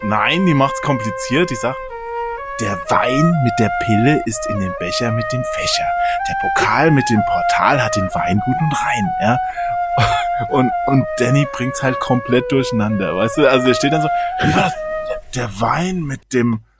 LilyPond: \new Staff \with { instrumentName = "flute" } { \time 4/4 \tempo 4 = 126 c''1 | ais'4 cis''4 dis''4 f''4~ | f''4 dis''8 cis''8 dis''2 | f''4 g''4 gis''4 f''4 |
dis''4 f''8 fis''8 gis''4 fis''4 | f''2 fis''8 f''8 dis''4 | cis''2 b'4 cis''4 | dis''4 f''4 fis''4 dis''4 | }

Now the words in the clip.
Nein, die macht's kompliziert. Die sagt, der Wein mit der Pille ist in dem Becher mit dem Fächer. Der Pokal mit dem Portal hat den Wein gut und rein, ja. Und, und Danny bringt's halt komplett durcheinander, weißt du? Also der steht dann so, der, der Wein mit dem